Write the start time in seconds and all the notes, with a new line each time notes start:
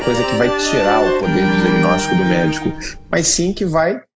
0.00 A#3 G4 D5 A#5
0.21 C4
0.39 D4 A5
0.62 D#5
0.83 F#4 D5
1.04 C5
1.22 G3 D4 A#4 G5
2.01 D#3 D#4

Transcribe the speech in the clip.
coisa que vai tirar o poder de diagnóstico do médico, mas sim que vai